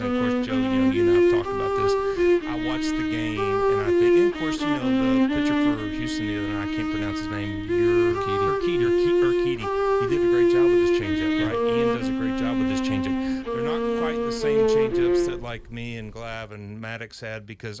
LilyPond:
\new Staff \with { instrumentName = "viola" } { \time 4/4 \tempo 4 = 125 b4 c'4 f'4 g'4~ | g'8 f'8 dis'2 g'4 | f'4 dis'8 d'8 c'4 d'4 | dis'1 |
f'4 g'4 f'2 | g'4 f'2 dis'4 | ais4 c'2. | ais2 a4 f4 | }